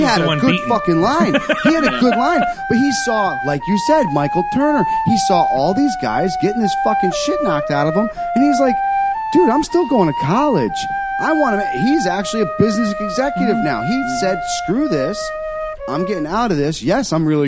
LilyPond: \new Staff \with { instrumentName = "flute" } { \time 4/4 \tempo 4 = 118 d''2. dis''4 | f''4 g''2 ais''4 | gis''4 a''4 g''4 fis''4~ | fis''4 g''4 d''4 dis''4 |
f''4 g''4 a''4 ais''4~ | ais''4 g''2. | dis''2 f''2~ | f''4 dis''2 cis''4 | }